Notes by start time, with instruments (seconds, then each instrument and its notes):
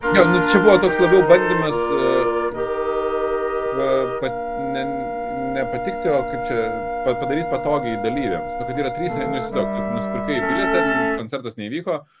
0.01 bassoon A#3, clarinet D4, oboe F4, flute A#4
0.84 bassoon D#3, clarinet D#4, oboe G4
1.27 oboe A4, flute C5
1.66 bassoon A#3, clarinet F4, oboe A#4, flute D5
2.53 bassoon D#3, clarinet G4, flute D#5
4.21 bassoon A#3, clarinet D4, flute F5
9.07 bassoon A3
9.50 bassoon G3, flute E5
10.32 clarinet C#4, oboe A4
10.40 bassoon A3